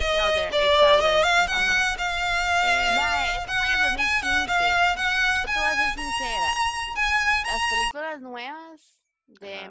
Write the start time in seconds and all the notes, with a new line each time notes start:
0.00 D#5
0.52 D5
1.00 D#5
1.23 F5
1.47 F#5
1.98 F5
3.47 F#5
3.97 G#5
4.22 F#5
4.47 F5
4.96 F#5
5.47 G#5
5.97 A#5
6.95 G#5
7.44 A#5